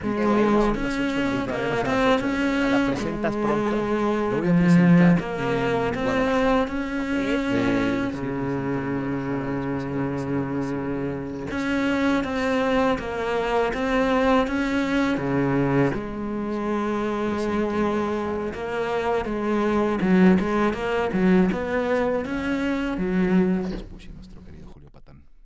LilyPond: \new Staff \with { instrumentName = "cello" } { \time 4/4 \tempo 4 = 81 gis4 cis'4 ais8 c'8 cis'4 | gis2 f4 ais4 | c'4 cis'2 cis4~ | cis2.~ cis8 cis'8~ |
cis'8 c'4 ais4 c'4 cis'8~ | cis'8 cis4 gis2~ gis8~ | gis4 ais4 gis4 fis8 gis8 | ais8 fis8 b4 cis'4 fis4 | }